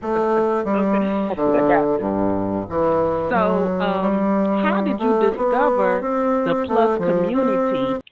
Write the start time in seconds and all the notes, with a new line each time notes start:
0.02 A3
0.64 G3
1.36 D3
1.98 G2
2.68 E3
3.33 F#3
4.01 G3
4.98 A3
5.37 B3
6.01 C4
6.68 A3
6.98 F3
7.32 C4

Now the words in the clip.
okay. Okay, I got you. So, um, how did you discover the Plus community